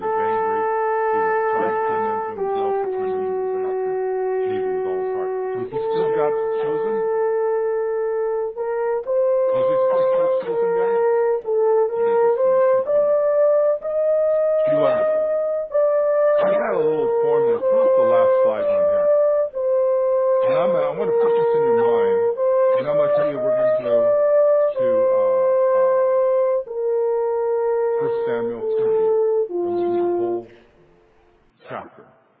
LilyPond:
\new Staff \with { instrumentName = "horn" } { \time 4/4 \tempo 4 = 63 a'2~ a'8 g'8 fis'4~ | fis'2 a'2~ | a'4 ais'8 c''4. ais'4 | a'8 ais'8 c''8 d''4 dis''4.~ |
dis''8 d''4 ais'4 c''4 d''8~ | d''8 c''4. ais'4. c''8 | d''8 dis''8 d''4 c''2 | ais'2 a'4 f'4 | }